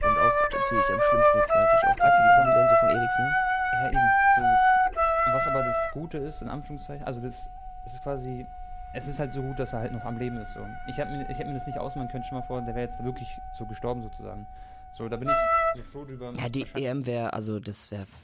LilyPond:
\new Staff \with { instrumentName = "flute" } { \time 4/4 \tempo 4 = 122 d''4 cis''4 d''4 e''8. g''16 | f''4 e''4 fis''2 | g''4 fis''4 e''2 | fis''1~ |
fis''1~ | fis''1~ | fis''1~ | fis''2. e''4 | }